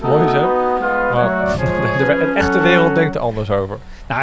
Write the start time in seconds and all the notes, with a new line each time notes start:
0.00 A3 B3 D#4 F#4
0.42 B3
0.79 G#3 F4 B4
1.15 F#3 A3 F#4 C#5
1.38 D5
1.55 F3 G#3 G#4 C#5
1.98 C#4 B4
2.34 F#3 F#4 A4